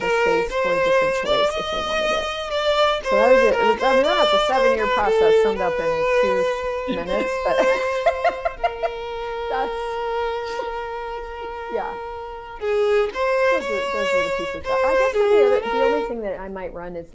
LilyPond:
\new Staff \with { instrumentName = "violin" } { \time 4/4 \tempo 4 = 119 ais'4 c''4. d''8 dis''4~ | dis''4 d''4 c''4 ais'8 c''8 | d''4 c''8 b'8 a'4 b'4~ | b'2 c''2~ |
c''4 ais'2.~ | ais'1~ | ais'4 gis'4 c''4 cis''4~ | cis''4 c''4 gis'4 ais'4 | }